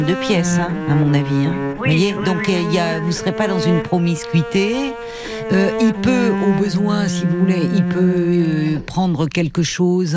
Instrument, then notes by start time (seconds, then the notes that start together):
cello
0.00 C4
0.35 F3
0.71 D#3
1.06 C#3
1.76 G#3
3.17 A3
3.85 A#3
5.27 A3
5.94 G3
6.64 F3